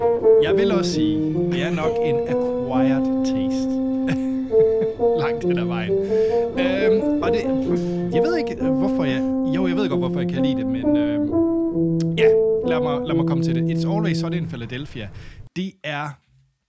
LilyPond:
\new Staff \with { instrumentName = "tuba" } { \time 4/4 \tempo 4 = 133 ais8 a8 g8 f8 dis4 f4 | ais4 b4 c'2~ | c'2 a4 ais4 | f4 g8 a8 ais8 c'8 a8 d'8 |
ais8 c'8 f4 ais4 c'4~ | c'2 f4 c'4 | d'4 e'4 e4 a4 | b4 e2. | }